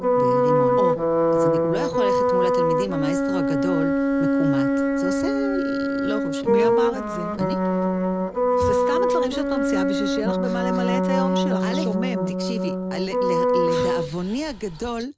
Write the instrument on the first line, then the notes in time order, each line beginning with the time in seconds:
bassoon
0.00 B3
0.95 E3
1.90 B3
2.87 C#4
6.45 A#3
6.92 G#3
7.37 F#3
8.33 B3
9.29 C#4
10.23 F#3
13.10 B3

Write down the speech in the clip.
ברימון. או, אז אני, הוא לא יכול ללכת מול התלמידים, המאסטרו הגדול, מקומט. זה עושה לא רושם. מי טוב. אמר את זה? אני? זה סתם הדברים שאת ממציאה בשביל שיהיה לך במה למלא את היום שלך, השומם. תקשיבי, לדאבוני הגדול,